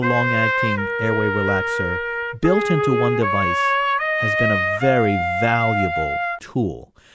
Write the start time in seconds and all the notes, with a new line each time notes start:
0.01 C5
0.77 A#4
2.43 G#4
3.21 C#5
3.98 D#5
4.80 F5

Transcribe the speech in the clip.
long-acting airway relaxer built into one device has been a very valuable tool.